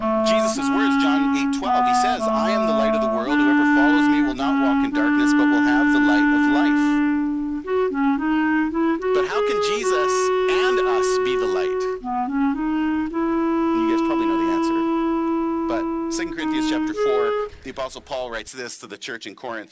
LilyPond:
\new Staff \with { instrumentName = "clarinet" } { \time 4/4 \tempo 4 = 110 a4 cis'2 b4 | a2 d'2 | cis'4 d'2.~ | d'2 fis'8 cis'8 dis'4 |
e'8 fis'8 gis'4 fis'2~ | fis'2 b8 cis'8 dis'4 | e'1~ | e'2 dis'4 gis'4 | }